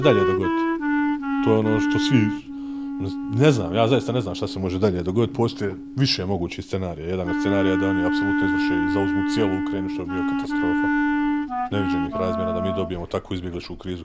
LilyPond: \new Staff \with { instrumentName = "clarinet" } { \time 4/4 \tempo 4 = 149 fis'4 e'4 d'4 cis'4 | d'2 cis'2~ | cis'1~ | cis'1~ |
cis'2 d'2~ | d'1~ | d'4 cis'4 d'2~ | d'8 b8 cis'4 a2 | }